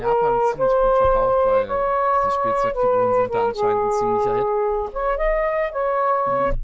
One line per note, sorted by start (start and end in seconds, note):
0.00 0.55 A#4
0.58 1.66 C5
1.66 2.73 C#5
2.73 3.28 B4
3.28 3.53 A#4
3.53 4.89 G#4
4.92 5.17 C#5
5.17 5.71 D#5
5.71 6.53 C#5